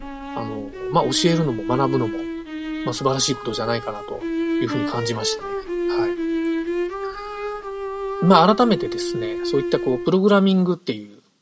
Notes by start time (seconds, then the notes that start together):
0.00 C#4
0.72 F#4
0.98 D#4
1.47 E4
2.45 D#4
2.96 G#4
4.21 E4
4.68 D4
4.92 A#4
5.18 A4
5.40 G4
5.67 F4
6.17 E4
6.65 F4
6.89 G4
7.14 G#4
7.62 G4
8.61 F4